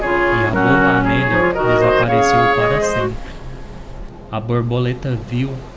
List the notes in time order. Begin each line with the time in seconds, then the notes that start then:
0.00 C#3 F4 G#4 C#5
0.49 F#3 C#4 F#4 A#4
1.04 G#4 C#5
1.27 F3 D#4
1.40 F4
1.52 D#3 F#4 A#4 D#5
1.80 C5
2.05 C#3 G#4 C#5 F5
2.56 G#3 D#5
2.81 C5
2.96 F#4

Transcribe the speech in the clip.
e a boa Amélia desapareceu para sempre. A borboleta vil